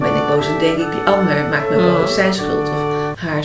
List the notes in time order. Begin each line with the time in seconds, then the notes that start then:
0.00 D4 F#4 A4 D5
0.38 G4 E5
0.76 A4 D5 F#5
1.56 A3 C#5 E5
1.97 G4
2.37 D3 F#4 A4 D5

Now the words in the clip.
ben ik boos? Dan denk ik, die ander maakt me Mhm. boos. Zijn schuld of haar